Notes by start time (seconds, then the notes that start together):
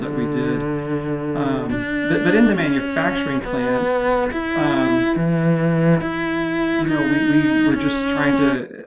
0.00 D3
1.69 D4
2.54 C#4
3.44 B3
4.32 E4
5.16 E3
6.01 E4
6.88 D#4
7.74 C#4